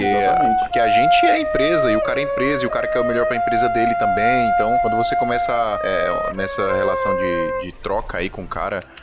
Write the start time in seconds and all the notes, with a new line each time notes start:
0.00 F#5
0.70 F5
1.35 D#5
2.02 C#5
2.68 D#5
3.33 F5
5.66 D#5
6.35 C#5
6.67 C5